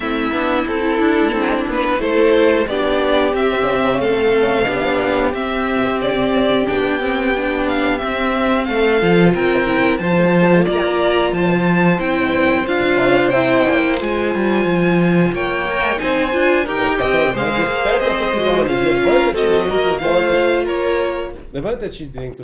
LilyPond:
<<
  \new Staff \with { instrumentName = "violin" } { \time 4/4 \tempo 4 = 90 e''4 a'4. b'8 c''4 | d''4 e''4 f''2 | e''4 d''4 g''4. f''8 | e''4 f''4 g''4 a''4 |
ais''4 a''4 g''4 f''4 | g''4 gis''2 g''4 | gis''4 g''4 f''4 dis''4 | f''4 dis''4 f''4 cis''4 | }
  \new Staff \with { instrumentName = "violin" } { \time 4/4 e'2. a'4 | g'2 a'4 g'4~ | g'1~ | g'4 a'4 ais'4 c''4 |
d''4 c''2.~ | c''2. cis''4 | c''4 ais'8 dis''8 c''2~ | c''8 ais'8 a'8 ais'8 c''4 ais'4 | }
  \new Staff \with { instrumentName = "viola" } { \time 4/4 c'8 d'8 e'4 d'4 e'4 | d'4 c'2 d'4 | c'2 d'8 c'8 d'4 | c'4. f'4 e'8 f'4~ |
f'2 e'4 f'4 | e'4 f'2~ f'8 ais'8 | dis'8 f'8 g'4 gis'4. fis'8 | f'4 fis'4 f'2 | }
  \new Staff \with { instrumentName = "cello" } { \time 4/4 a8 b8 c'8 d'8 c'8 b8 a4 | b4 c'4 a4 b4 | c'2 b2 | c'4 a8 f8 c'4 f4 |
ais4 f4 c'4 d'4 | c'8 ais8 gis8 g8 f4 ais4 | c'8 d'8 dis'8 c'8 gis8 ais8 c'8 gis8 | cis'4 c'8 ais8 a4 ais4 | }
>>